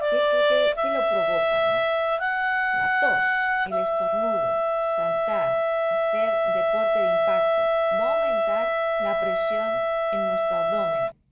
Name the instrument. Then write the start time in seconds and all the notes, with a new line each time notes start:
clarinet
0.00 D5
0.76 E5
2.19 F#5
3.69 E5